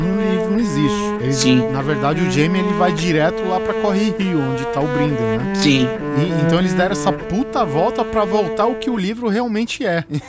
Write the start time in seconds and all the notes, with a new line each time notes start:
0.00 A3
0.60 G#3
1.20 A3
1.81 G#3
2.12 F#3
2.38 G#3
3.00 A3
4.22 A#3
4.81 B3
5.09 A3
5.41 G3
5.72 A3
5.99 D3
6.28 E3
6.60 F#3
6.88 D3
7.21 A3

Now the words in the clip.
no livro não existe. Eles, Sim. Na verdade, o Jamie ele vai direto lá pra Corre Rio, onde tá o Brinden, né? Sim. E, então eles deram essa puta volta pra voltar o que o livro realmente é.